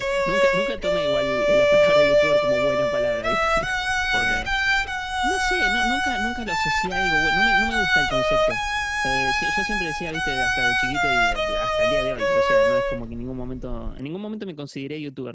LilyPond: \new Staff \with { instrumentName = "violin" } { \time 4/4 \tempo 4 = 148 cis''2 d''2~ | d''1 | e''4 fis''2 g''4 | fis''1 |
a''4 g''2 fis''4 | dis''4 gis''2.~ | gis''4 fis''2 f''4 | dis''2 cis''2 | }